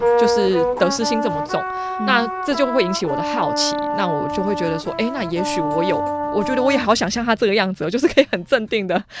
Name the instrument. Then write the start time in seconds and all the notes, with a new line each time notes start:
trombone
0.00 A#3
0.51 B3
0.78 C#4
1.00 D4
1.49 F#4
2.52 E4
3.06 D4
4.84 E4
5.35 D4